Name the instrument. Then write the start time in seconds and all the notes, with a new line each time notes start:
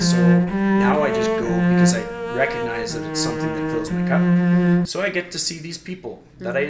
cello
0.00 F3
0.50 G3
0.94 A3
1.48 F3
1.94 A#3
2.89 D#3
3.89 F3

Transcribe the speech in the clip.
so now I just go because I recognize that it's something that fills my cup. Mm-hmm. So I get to see these people that I mm-hmm.